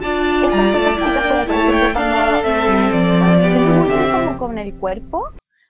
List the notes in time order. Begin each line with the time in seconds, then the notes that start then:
0.00 D4 F4 D5 A5
0.50 G3 A#5
0.73 A3 A5
0.97 A#3 E4 G5
1.22 D4
1.45 A3 E4 C#5 A5
1.72 G5
1.93 D4 A4 F5
2.43 A3 C4 E5
2.66 G3
2.92 F3 D5
3.39 B3 G4
3.63 E3
3.87 D3 C4 E5
4.13 C3